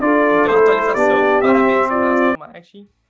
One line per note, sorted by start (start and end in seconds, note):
0.00 0.47 D4
0.00 0.48 F4
0.00 0.93 A4
0.00 0.48 D5
0.48 0.95 A3
0.48 0.97 E4
0.48 0.93 C5
0.93 1.42 B3
0.93 1.44 D4
0.93 1.88 G4
0.93 1.41 D5
1.41 2.35 C4
1.41 1.88 E5
1.89 2.35 F4
1.89 2.35 D5